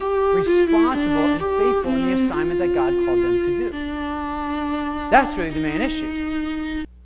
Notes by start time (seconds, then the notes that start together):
0.00 G4
0.46 F4
0.67 E4
0.93 D4
1.39 G4
1.84 C4
2.33 F4
3.71 D4
5.50 D#4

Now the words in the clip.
responsible and faithful in the assignment that God called them to do? That's really the main issue.